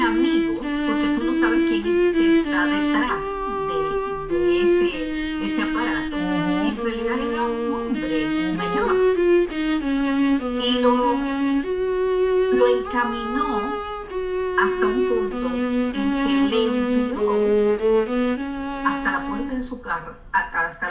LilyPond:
\new Staff \with { instrumentName = "viola" } { \time 4/4 \tempo 4 = 98 e'4 d'4 e'4 f'8 e'8 | d'4 g'2 f'4 | dis'2 d'4 ais4~ | ais4 dis'4 gis'8 fis'8 f'8 dis'8 |
cis'4 b4 cis'4 fis'4~ | fis'4 gis'2 fis'4~ | fis'4 b4 cis'4 b4 | gis4 a8 b8 cis'2 | }